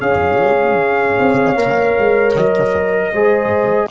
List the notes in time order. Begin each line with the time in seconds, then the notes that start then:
0.00 C#4 G#4 C#5 F5
1.18 C4
1.55 A#3 A#4
1.99 G#3
2.36 F#3 D#5
3.12 G#3 G#4 C5